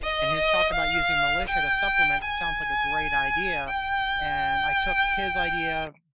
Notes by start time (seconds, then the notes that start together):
0.02 D#5
0.72 F5
1.47 G5
2.21 G#5
3.66 G5